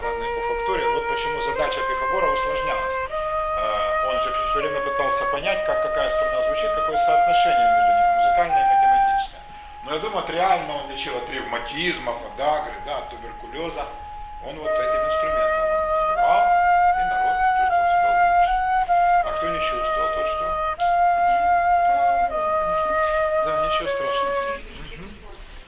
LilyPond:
\new Staff \with { instrumentName = "flute" } { \time 4/4 \tempo 4 = 78 ais'2 c''2 | dis''2 cis''4 dis''4~ | dis''4 f''2 g''4 | gis''1~ |
gis''2. dis''4~ | dis''4 f''4 fis''4 f''4 | fis''8 f''8 dis''2 f''4~ | f''4 dis''2 cis''4 | }